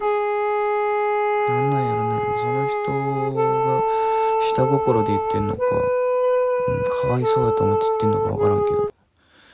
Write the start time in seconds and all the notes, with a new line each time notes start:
0.00 G#4
3.33 A4
5.57 B4
7.19 A4
8.34 G#4